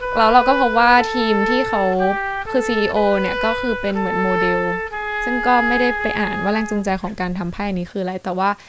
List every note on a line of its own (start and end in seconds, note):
0.00 0.97 B4
0.97 1.95 A4
1.99 2.45 G4
2.45 2.94 A4
2.95 3.93 B4
3.94 4.90 A4
4.90 6.87 G#4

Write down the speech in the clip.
แล้วเราก็พบว่าทีมที่เขา คือ CEO เนี่ยก็คือเป็นเหมือนโมเดล ซึ่งก็ไม่ได้ไปอ่านว่าแรงจูงใจของการทำไพ่นี้คืออะไร แต่ว่า